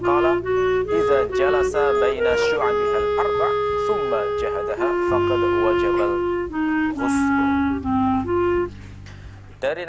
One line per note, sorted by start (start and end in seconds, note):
0.00 0.42 F4
0.42 0.84 F#4
0.84 1.28 G#4
1.28 1.70 F#4
1.70 2.14 G#4
2.16 2.58 A#4
2.58 4.76 G#4
4.77 6.49 F4
6.49 6.92 D#4
6.94 7.80 C#4
7.80 8.24 C4
8.24 8.67 F4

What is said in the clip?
qala idza jalasa baina syu'abihal arba' thumma jahadaha faqad wajabal ghusl dari